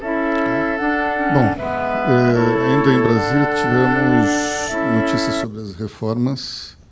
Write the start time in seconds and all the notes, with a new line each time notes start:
0.00 C#4 E4 A4 E5
0.77 D4 F#5
1.17 C#4
1.56 G#3 B3 B4 E5
2.34 A3 E4 A4 C#5
3.13 D3 D4 F#5
3.92 D4
4.67 C#4 E4 E5